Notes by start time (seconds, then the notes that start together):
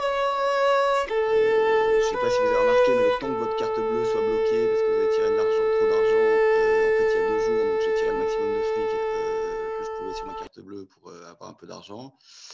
0.00 C#5
1.09 A4
2.13 B4
3.21 A4